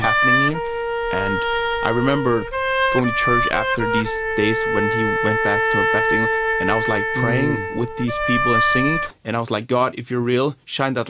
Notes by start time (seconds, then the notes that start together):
0.01 D5
0.53 A#4
2.51 C5
3.03 D5
3.52 C5
3.78 A#4
4.04 A4
8.07 D5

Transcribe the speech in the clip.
happening here, and I remember going to church after these days when he went back to back to England, and I was like praying Mm. with these people and singing, and I was like, God, if you're real, shine that